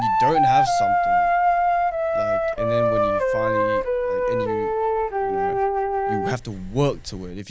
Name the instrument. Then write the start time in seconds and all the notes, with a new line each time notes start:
flute
0.00 A5
0.34 G5
0.65 F5
1.91 E5
2.56 D5
3.19 C5
3.84 B4
4.46 A4
5.10 G4